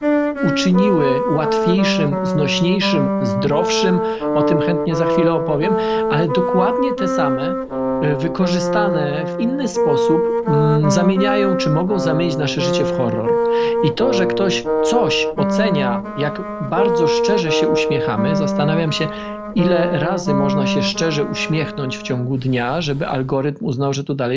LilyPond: \new Staff \with { instrumentName = "bassoon" } { \time 4/4 \tempo 4 = 86 d'8 cis'8 b4 a8 g8 fis4 | g4 a4 d4 e4 | a4 b4 c'4 c4 | f2 ais4 a8 g8 |
c'4 c4 f4 ais4 | ais,4 dis4 g4 gis4 | ais4 dis4 g4 gis4 | f4 g4 gis2 | }